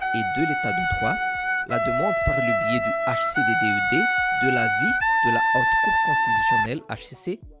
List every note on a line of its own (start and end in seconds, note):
0.00 1.67 F#5
1.69 3.34 E5
3.34 5.00 F#5
5.00 6.66 A5